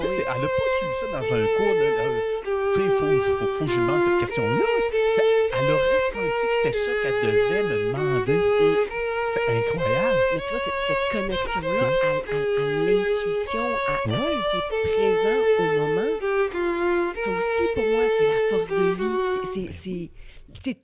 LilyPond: \new Staff \with { instrumentName = "violin" } { \time 4/4 \tempo 4 = 98 c''2 a'2 | g'2 f'4 ais'4 | a'4 c''4 ais'4 gis'4~ | gis'4 fis'8 gis'4 ais'4. |
c''4 cis''4. c''16 ais'16 c''4 | gis'2 cis''4 d''4 | a'2~ a'8 g'8 f'4 | ais'4 a'4. g'8 fis'4 | }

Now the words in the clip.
oui. elle n'a pas su ça dans un cours. euh, tu sais, il faut, faut, faut que je lui demande cette question-là. Elle a ressenti que c'était ça qu'elle devait me demander. Mm. C'est incroyable. Mais tu vois, cette, connexion-là à, à- à l'intuition, à, ce qui est présent au moment, ça aussi, pour moi, c'est la force de vie. C'est c'est- Ben c'est- c'est